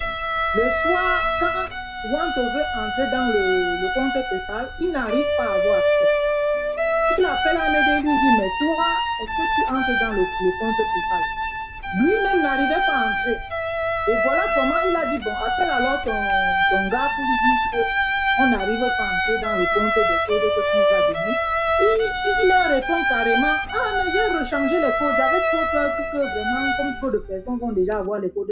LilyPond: \new Staff \with { instrumentName = "violin" } { \time 4/4 \tempo 4 = 71 e''2 fis''2~ | fis''2 d''2 | e''8 fis''8 g''8 a''8 ais''4 a''8 g''8 | a''2 g''2 |
e''2 fis''4 g''4 | a''4 g''4 fis''4 e''4 | d''4 e''4 fis''4 g''4 | fis''4 e''2 fis''4 | }